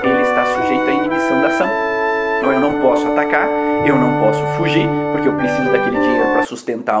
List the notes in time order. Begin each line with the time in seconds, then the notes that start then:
0.00 B3 F#4 B4 D5
0.54 D#4 F#5
1.05 E4 G5
1.61 C#4 A4 A5
2.43 G5
2.69 D4 F#5
3.79 D3
4.86 D4
5.37 B3 D5 G5
5.62 G3 G4 B4
5.93 D4 C5 A5
6.18 F#4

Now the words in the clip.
ele está sujeito à inibição da ação. Eu não posso atacar, eu não posso fugir, porque eu preciso daquele dinheiro para sustentar